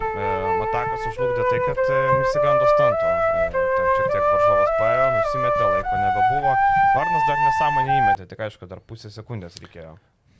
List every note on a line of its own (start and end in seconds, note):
0.00 1.15 A4
1.16 1.74 B4
1.76 2.33 C5
2.33 2.91 D5
2.91 3.49 E5
3.52 4.08 C5
4.08 4.66 D5
4.66 5.23 E5
5.23 5.82 D5
5.83 6.41 F#5
6.41 6.98 G5
6.98 7.85 A5
7.87 8.15 G5